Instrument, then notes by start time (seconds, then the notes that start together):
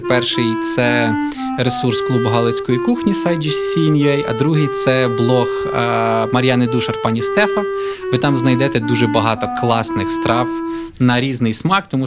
clarinet
0.00 F4
0.30 E4
0.80 D4
1.33 C4
1.61 B3
1.87 G4
2.67 F4
2.91 E4
3.44 G4
3.97 A4
4.52 G4
6.62 A4
7.17 G4
7.97 F#4
8.23 E4
8.77 D4
9.31 B3
9.84 E4